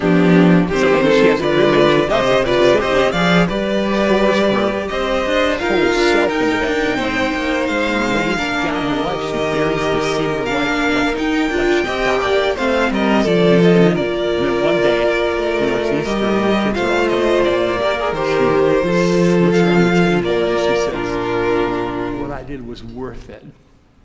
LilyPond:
<<
  \new Staff \with { instrumentName = "violin" } { \time 4/4 \tempo 4 = 86 g'4 c''4 d''4 dis''8 d''8 | dis''8 f''8 d''2 dis''4 | f''4 g''2 f''4~ | f''8 dis''2~ dis''8 f''4 |
g''2 f''8 dis''8 d''8 dis''8 | d''2. dis''4 | f''8 dis''8 d''4 c''2 | f''4 d''4 ais'2 | }
  \new Staff \with { instrumentName = "violin" } { \time 4/4 d'4 g'8 a'8 b'4 c''8 b'8 | c''8 d''8 b'2 c''4 | ais'2 c''2 | ais'1~ |
ais'4 dis''8 d''8 c''8 ais'8 a'4 | ais'1 | c''4. ais'4. a'4~ | a'4 ais'4 f'2 | }
  \new Staff \with { instrumentName = "viola" } { \time 4/4 b4 c'4 f'4 g'8 f'8 | g'8 gis'8 g'2. | f'4 dis'2. | d'4 g'2 d'4 |
dis'8 f'8 g'4 c'4 f'4~ | f'2. g'4 | f'4. g'16 gis'16 g'4 f'4~ | f'2 d'2 | }
  \new Staff \with { instrumentName = "cello" } { \time 4/4 f4 dis4 d4 c4 | c'8 f8 g2 c'8 d'8 | dis'8 d'8 dis'8 d'8 c'8 ais8 gis4 | ais4 dis2 ais4 |
dis'8 d'8 c'8 ais8 a8 g8 f4 | ais2 a4 g4 | a4 ais4 dis4 f4~ | f4 ais4 ais,2 | }
>>